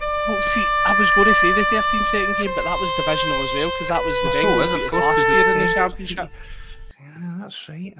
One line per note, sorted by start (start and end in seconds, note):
0.00 2.45 D5
2.45 3.93 C5
3.93 4.91 B4
4.92 5.90 A4